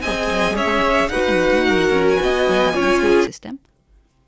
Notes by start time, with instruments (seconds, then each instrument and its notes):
0.00 cello C4, viola G#4, violin D#5 G#5
0.55 cello C#4, violin C#5 E5
1.08 cello D#4, viola F#4, violin B4 F#5
1.68 violin A#4
1.90 cello C#4
2.08 violin G#5
2.20 cello B3, violin D#5
2.72 cello C#4, viola F4, violin C#5
3.01 violin G#4